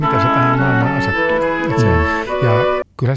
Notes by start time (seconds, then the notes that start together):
0.00 A3 C#4 E4 A4
0.26 G#3
0.57 F#3 F#4
0.84 A4
1.11 E3 E4 B4
1.41 G#4
1.68 A3 A4 C#5
2.25 B3 F#4 B4 D5